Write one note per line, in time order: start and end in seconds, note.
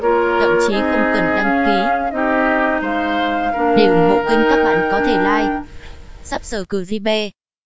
0.00 0.71 A#3
0.00 0.70 F4
0.00 0.70 A#4
0.00 0.71 C#5
0.70 1.41 C4
0.70 1.39 D#4
0.70 2.11 G#4
0.70 1.41 D#5
1.39 2.10 C#4
1.39 2.11 C#4
1.39 2.10 F5
2.10 2.81 C4
2.10 3.52 D#4
2.10 2.81 G4
2.10 2.81 D#5
2.81 3.51 G#3
2.81 3.52 C5
2.81 4.24 F5
3.52 4.21 A#3
3.52 4.23 D4
3.52 5.64 A#4
4.21 5.62 D#3
4.21 4.94 D#4
4.21 5.65 G5
4.94 5.65 D4